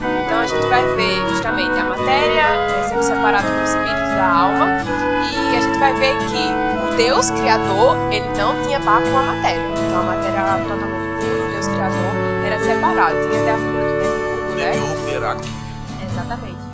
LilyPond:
<<
  \new Staff \with { instrumentName = "flute" } { \time 4/4 \tempo 4 = 124 fis''4 dis''4 cis''4 b'4 | dis''4 f''4 fis''4 dis''4 | e''4 fis''4 gis''4 a''4~ | a''4 fis''4 e''8 fis''4.~ |
fis''2 gis''2 | e''2 cis''2~ | cis''2. d''4~ | d''1 | }
  \new Staff \with { instrumentName = "oboe" } { \time 4/4 b'2 ais'4 fis'4 | b'2 ais'4 gis'4~ | gis'4 a'4 b'4 a'4 | cis''4 b'2 cis''4 |
b'1~ | b'2 a'2~ | a'1~ | a'1 | }
  \new Staff \with { instrumentName = "clarinet" } { \time 4/4 dis'8 e'8 fis'4. e'8 dis'4 | fis'4 gis'4 cis'4 dis'4 | cis'2 d'4 e'4~ | e'4 dis'4 e'2~ |
e'4 dis'4 e'2~ | e'1~ | e'4 fis'4 g'8 e'8 fis'4~ | fis'1 | }
  \new Staff \with { instrumentName = "bassoon" } { \time 4/4 b,8 cis8 dis8 e8 fis4 b,4 | b8 ais8 gis4 ais4 c'4 | cis'2 b4 cis'4 | a2 gis4 a4 |
b2 e2 | gis2 a2 | g4 fis4 a4 d4~ | d1 | }
>>